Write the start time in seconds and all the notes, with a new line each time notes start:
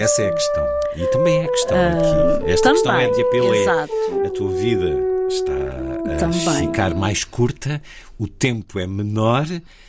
0.00 D5
0.98 C5
1.44 B4
1.65 C5
1.94 D5
2.41 A4
2.89 B4
3.88 A4
4.11 G4
4.28 F#4
5.75 E4